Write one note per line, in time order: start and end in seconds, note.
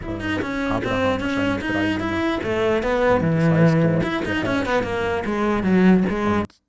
0.02 0.20 E4
0.20 0.40 D#4
0.41 0.82 C#4
0.84 1.20 C4
1.20 1.60 C#4
1.61 2.00 D#4
2.00 2.40 E4
2.43 2.82 A3
2.82 3.20 B3
3.20 4.01 E3
4.03 4.23 E4
4.25 4.45 D#4
4.45 4.65 C#4
4.65 4.83 B3
4.83 5.23 A#3
5.25 5.63 G#3
5.63 6.03 F#3
6.09 6.45 G#3